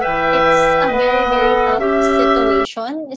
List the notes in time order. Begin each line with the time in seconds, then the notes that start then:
0.00 E3 B4 E5 G5
0.87 B3 D#5 F#5
1.36 A4
1.77 C#4 G4 E5